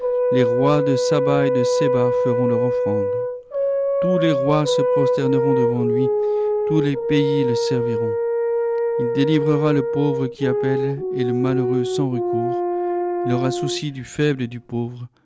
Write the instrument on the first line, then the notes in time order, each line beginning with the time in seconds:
horn
0.00 B4
3.50 C#5
4.63 B4
5.20 A#4
5.75 G#4
6.93 A#4
10.38 G#4
10.97 F#4
12.10 F4